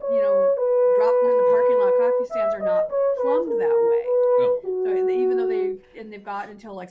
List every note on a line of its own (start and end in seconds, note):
0.00 0.56 C#5
0.56 2.29 B4
2.30 2.59 E5
2.60 2.89 D#5
2.89 3.17 C#5
3.17 3.45 B4
3.47 4.04 A#4
4.04 4.61 B4
4.63 5.78 F#4